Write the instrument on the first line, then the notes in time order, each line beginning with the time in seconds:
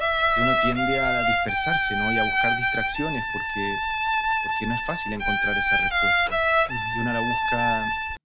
violin
0.00 E5
0.75 F5
1.47 G5
2.94 A5
5.19 G5
5.91 F5
6.31 E5
6.68 A5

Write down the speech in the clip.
que uno tiende a dispersarse, ¿no? Y a buscar distracciones porque, porque no es fácil encontrar esa respuesta y uno la busca,